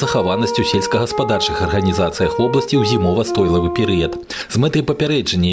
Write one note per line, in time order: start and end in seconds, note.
0.00 1.06 A#4
1.06 2.13 G#4
2.16 2.68 A#4
2.68 3.21 G#4
3.21 4.28 F4